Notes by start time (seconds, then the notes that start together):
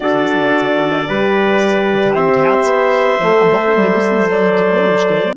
0.00 D4 F#4 A4 D5
1.07 G3 G4 B4
2.14 C4 C5 E5
2.63 B3
3.22 A3 A4
3.75 G3
4.28 F#3 D5